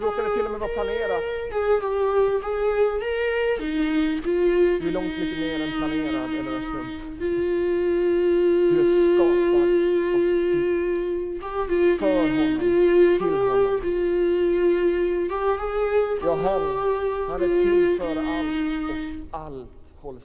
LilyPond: \new Staff \with { instrumentName = "viola" } { \time 4/4 \tempo 4 = 100 gis'4 ais'4. gis'8 g'4 | gis'4 ais'4 dis'4 f'4 | dis'1 | f'1~ |
f'2. g'8 f'8 | dis'4 f'4 g'4 f'4~ | f'4. g'8 gis'4 g'4~ | g'4 f'4 dis'2 | }